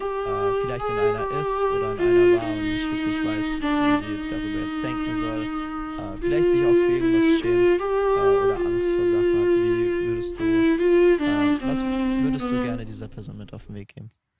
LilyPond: \new Staff \with { instrumentName = "viola" } { \time 4/4 \tempo 4 = 150 g'2 gis'4 g'4~ | g'4 f'4 dis'2~ | dis'4 d'4 dis'2~ | dis'2.~ dis'8 f'8~ |
f'4. e'4 f'4 g'8~ | g'4. f'2~ f'8~ | f'2 e'4 f'4 | d'4 c'2 b4 | }